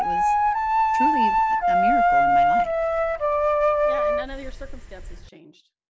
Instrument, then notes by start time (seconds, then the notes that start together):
flute
0.00 G#5
0.54 A5
1.60 F5
2.65 E5
3.19 D5